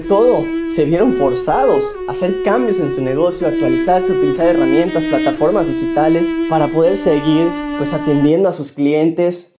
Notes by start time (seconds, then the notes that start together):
0.03 E4
0.96 F#4
1.48 G#4
1.94 F#4
3.39 E4
3.88 F#4
4.41 E4
4.86 D#4
5.36 E4
6.83 D4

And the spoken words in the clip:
todo se vieron forzados a hacer cambios en su negocio, actualizarse, utilizar herramientas, plataformas digitales para poder seguir pues atendiendo a sus clientes.